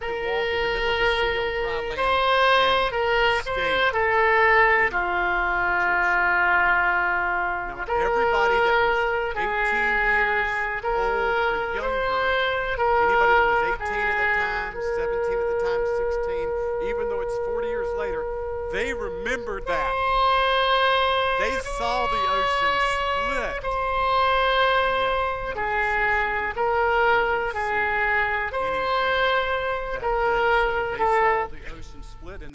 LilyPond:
\new Staff \with { instrumentName = "oboe" } { \time 4/4 \tempo 4 = 61 ais'2 c''4 ais'8 c''8 | a'4 f'2. | ais'4. gis'4. ais'4 | c''4 ais'4 gis'4 ais'4~ |
ais'1 | c''2 cis''2 | c''2 gis'4 ais'4 | gis'4 c''4. ais'4 a'8 | }